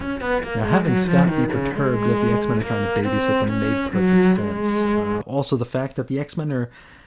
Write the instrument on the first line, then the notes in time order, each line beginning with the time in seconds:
cello
0.00 C#4
0.21 B3
0.43 A#3
0.63 G#3
0.86 F#3
1.08 F3
1.27 D#3
1.53 C#3
1.74 G#3
2.61 A#3
3.04 C4
3.48 C#4
3.92 F#3
4.36 G#3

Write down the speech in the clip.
Now, having Scott be perturbed that the X Men are trying to babysit them made perfect sense. Uh, also, the fact that the X Men are